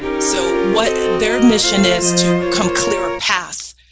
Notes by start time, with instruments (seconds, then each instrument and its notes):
0.00 cello C#4, viola D#4, violin G4 A#4
0.43 viola F4
0.80 cello C4, viola F#4, violin A4 D#5
1.21 cello A#3, violin A#4
1.61 cello A3, viola F4, violin C5 F5
2.01 cello F3, violin D#5
2.40 cello A#3, violin C#5
2.81 violin A#4